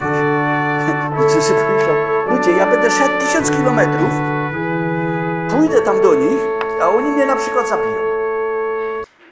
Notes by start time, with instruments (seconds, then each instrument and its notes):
0.00 tuba D3, trombone F#4, horn A4, trumpet D5
1.12 tuba A3, trombone E4, trumpet C#5
2.25 tuba F#3, trombone D4, trumpet D5
3.39 tuba D3, trombone F#4, trumpet B4
4.51 tuba E3, trombone E4, horn G#4
5.66 tuba A3, horn A4, trumpet C#5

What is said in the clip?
iść. Pomyślał, ludzie, ja będę szedł tysiąc kilometrów, Pójdę tam do nich, a oni mnie na przykład zabiją.